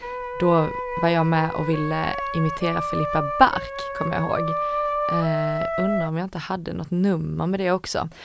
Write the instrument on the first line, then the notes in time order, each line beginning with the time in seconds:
flute
0.00 B4
1.72 C#5
2.60 D5
3.50 C#5
4.34 D5
5.21 E5